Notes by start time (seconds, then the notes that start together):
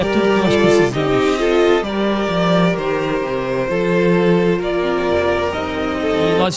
0.00 G3 G4 A#4 D5
0.45 F4 A4
0.91 C4 D#4 G4 D#5
1.38 F4 A4
1.81 G3 G4 A#4 D5
2.28 F3
2.76 D#3 C5
3.22 C3
3.66 F3 F4 A4
4.58 A#3 A#4 D5
5.52 C4 D#4 D#5
6.01 A4